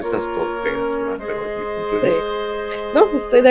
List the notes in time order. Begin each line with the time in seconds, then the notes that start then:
0.00 A#3 F4 A#4 C#5
0.62 C#4
1.17 G#3 G#4 C5 D#5